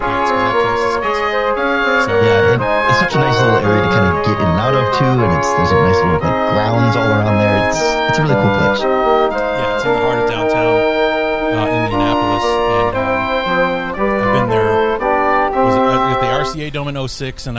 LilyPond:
<<
  \new Staff \with { instrumentName = "oboe" } { \time 4/4 \tempo 4 = 116 cis''2 dis''4 f''4 | fis''4 gis''4 fis''4 f''4 | dis''2 cis''2 | dis''4 f''4 gis''4 g''4 |
f''4 dis''4 f''2 | g''2~ g''8 gis''8 ais''4~ | ais''4 g''2 d''4 | c''4 d''4 e''2 | }
  \new Staff \with { instrumentName = "flute" } { \time 4/4 gis'4 ais'8 cis''4 c''8 cis''4~ | cis''4 c''4 ais'8 c''8 cis''4~ | cis''4 c''4 gis'4 ais'4 | gis'2. ais'4 |
b'4 g'4 c''4 ais'4~ | ais'1 | d''4 c''2 b'4 | a'4 g'2. | }
  \new Staff \with { instrumentName = "trombone" } { \time 4/4 f'2 gis'2 | ais'4 dis'8 f'8 fis'4 gis'4~ | gis'8 dis'8 gis'8 fis'8 f'2 | dis'4 cis'4 dis'2 |
d'4 dis'2 d'4 | dis'2. f'4~ | f'4 e'4 c'4 g'8 f'8 | e'4 d'4 c'2 | }
  \new Staff \with { instrumentName = "bassoon" } { \time 4/4 cis'8 c'8 ais4 gis4 cis'8 c'8 | ais4 gis4 dis4 f8 fis8 | gis2 cis4 ais4 | c'4 cis'4 c'4 ais4 |
g4 c'8 ais8 gis4 ais4 | dis2 dis'4 d'4 | ais4 c'4 f4 g4 | a4 b4 c'2 | }
>>